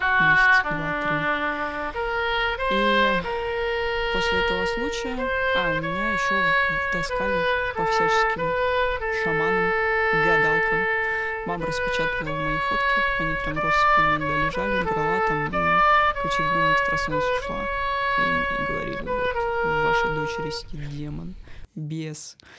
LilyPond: \new Staff \with { instrumentName = "oboe" } { \time 4/4 \tempo 4 = 93 fis'4 d'2 ais'4 | c''4 ais'2. | c''4 cis''2 b'4 | a'4 b'4 a'2~ |
a'2 b'4 cis''4~ | cis''4 d''4 cis''8 b'8 a'4 | d''4 cis''4. b'8 cis''4~ | cis''4. b'8 ais'2 | }